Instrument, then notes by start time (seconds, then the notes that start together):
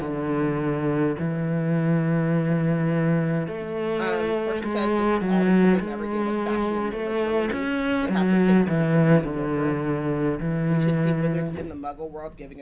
cello
0.00 D3
1.19 E3
3.47 A3
4.64 G#3
5.21 F#3
5.80 G#3
6.92 A3
7.52 C#4
8.09 F#3
8.68 E3
9.24 D3
10.40 E3